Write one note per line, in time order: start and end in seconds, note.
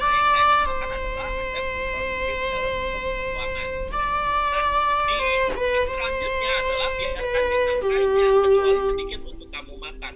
0.00 0.65 D5
0.65 3.91 C5
3.92 5.18 D5
5.18 5.51 C5
5.56 5.87 B4
5.87 7.18 C5
7.19 7.81 B4
7.81 9.12 G4